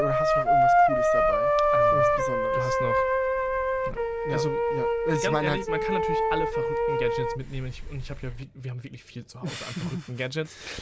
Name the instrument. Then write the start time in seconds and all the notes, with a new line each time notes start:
flute
0.00 D#5
0.45 F5
0.88 D#5
1.31 D5
2.17 C5
3.95 A#4
5.66 A4
6.52 A#4